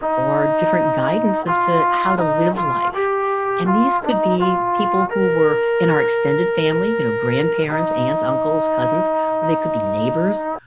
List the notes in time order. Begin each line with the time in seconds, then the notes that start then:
0.01 D#4
1.46 F4
2.18 D#4
2.56 F4
2.94 G4
3.66 F4
4.04 D#4
4.39 F4
5.10 A#4
7.70 D#4